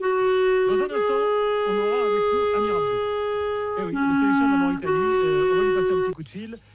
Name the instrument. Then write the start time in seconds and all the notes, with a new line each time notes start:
clarinet
0.00 F#4
0.90 G#4
3.91 C#4
4.83 F#4